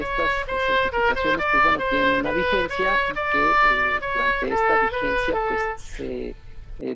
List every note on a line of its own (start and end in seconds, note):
0.00 0.44 C#5
0.47 0.91 C5
0.92 1.14 A#4
1.15 1.37 C5
1.38 1.78 D5
1.78 2.23 C5
2.24 2.68 B4
2.69 3.14 C#5
3.15 4.01 D5
4.01 4.45 C#5
4.49 4.91 A4
4.91 5.33 B4
5.33 5.77 A4